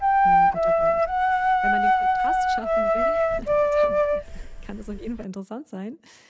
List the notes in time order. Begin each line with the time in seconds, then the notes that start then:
0.00 G5
0.54 E5
1.06 F#5
2.61 E5
3.45 D5